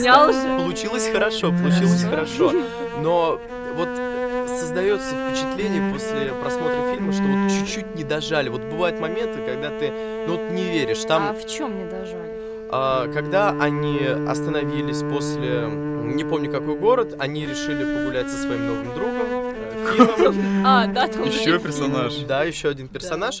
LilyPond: \new Staff \with { instrumentName = "cello" } { \time 4/4 \tempo 4 = 86 c'4 a4 f4 ais4~ | ais4 b2 c'4 | g8 a8 b4 g4 a4~ | a1~ |
a2~ a8 d4.~ | d1~ | d4 d'4 cis'4 b4 | a4 g4 a4 d4 | }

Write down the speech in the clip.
Снял же. Получилось хорошо, получилось Хорошо. хорошо. Но вот э, создается впечатление после просмотра фильма, что вот чуть-чуть не дожали. Вот бывают моменты, когда ты, ну вот не веришь. Там А в чем мне дожали? а, когда они остановились после, не помню какой город, они решили погулять со своим новым другом, э, Финном. А, да, там Еще персонаж. Да, еще один персонаж.